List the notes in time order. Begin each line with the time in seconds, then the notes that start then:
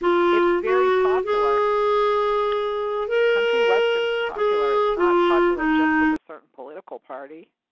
0.01 F4
0.63 F#4
1.23 G#4
3.08 A#4
4.35 G#4
4.97 F4
5.56 D#4